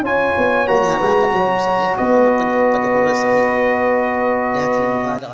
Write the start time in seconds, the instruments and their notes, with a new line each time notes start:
0.00 tuba C#4, trombone F4, horn C#5, trumpet G#5
0.37 tuba B3
0.66 tuba A#3, trombone F#4, trumpet A#5
0.97 tuba G#3, horn B4
1.32 tuba F#3, horn C#5
1.97 tuba B3, horn B4, trumpet D#5